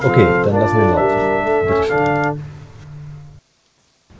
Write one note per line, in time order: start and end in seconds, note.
0.00 0.50 F3
0.00 0.50 C4
0.00 0.52 A4
0.00 0.47 F5
0.50 0.72 A#3
0.50 1.65 D4
0.50 0.97 F4
0.50 0.96 D5
0.72 0.96 A3
0.96 1.44 G3
0.96 1.44 A#4
0.96 1.88 E5
1.44 1.90 A3
1.44 2.39 A4
1.65 1.88 C#4
1.88 2.37 D3
1.88 2.36 D4
1.88 2.35 F5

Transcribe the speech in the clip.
Okay, dann lassen wir ihn laufen. Bitteschön.